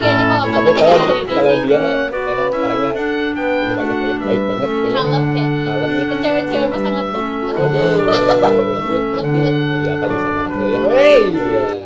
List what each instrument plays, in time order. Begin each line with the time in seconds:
0.00 double bass A2, clarinet C#4, horn E4, oboe A4
0.40 double bass A3, clarinet E4, horn A4, oboe C#5
0.81 double bass G#3, clarinet F#4, oboe D#5
1.03 double bass F#3
1.25 double bass G#3, clarinet E4, horn B4, oboe E5
1.44 clarinet D#4, oboe G#5
1.67 double bass A#3, clarinet C#4, horn C#5, oboe F#5
2.10 double bass B3, clarinet F#4, horn B4, oboe D5
2.51 double bass C#4, clarinet E4, oboe E5
2.71 horn A4
2.93 double bass D4, clarinet D4, oboe F#5
3.35 double bass B3, horn B4, oboe G5
3.78 double bass A3, horn F#4, oboe F#5
4.20 double bass G3, horn B4, oboe E5
4.60 double bass A3, clarinet C#4, horn A4
5.02 double bass D3, clarinet D4, oboe F#5
5.87 double bass D4
6.08 double bass C#4
6.27 double bass B3, horn B4
6.50 double bass A3
6.70 double bass G3, oboe E5
7.12 double bass A3, clarinet C#4, horn A4
7.55 double bass D3, clarinet D4, oboe F#5
7.77 double bass E3
7.97 double bass F#3, oboe D5
8.38 double bass G3, horn B4, oboe E5
8.80 double bass A3, clarinet C#4, horn A4
9.21 double bass D3, clarinet D4, oboe F#5
10.07 double bass F#3, oboe D5
10.49 double bass G3, horn G4, oboe B4
10.70 double bass A3
10.89 double bass B3, oboe D5
11.10 double bass C4
11.31 double bass D4, horn F#4, oboe A4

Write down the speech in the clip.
kayaknya kalau sama tapi kalau kalau sih dia mah emang orangnya ini banget lah ya baik banget gitu ya. kalem kayaknya. kalem ya Ke cewek-cewek mah sangat aduh. Waduh, Eh, lembut hati. Lembut. iya apalagi sama Rahel ya Wey, Iya.